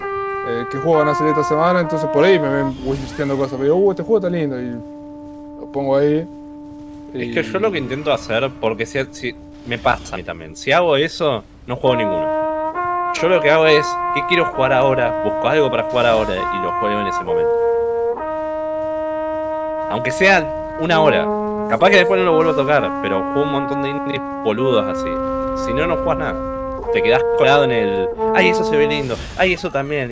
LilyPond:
\new Staff \with { instrumentName = "trombone" } { \time 4/4 \tempo 4 = 66 g'4 f'4 dis'4 d'4~ | d'1~ | d'1~ | d'4 dis'4 f'8 dis'8 f'4 |
dis'2 f'4 ais4 | dis'2. gis4 | ais8 c'8 cis'2 c'4~ | c'4. ais4. a4 | }